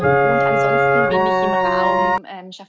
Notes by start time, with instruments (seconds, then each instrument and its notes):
0.00 tuba C#3, trombone G#4, horn C#5, trumpet F5
1.09 tuba F#3, trombone F#4, trumpet A#5
1.64 trombone F4